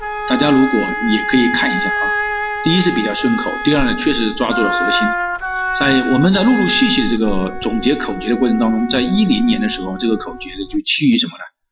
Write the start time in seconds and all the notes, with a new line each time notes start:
0.00 G#4
4.49 F4
5.40 F#4
6.31 G#4
7.19 F#4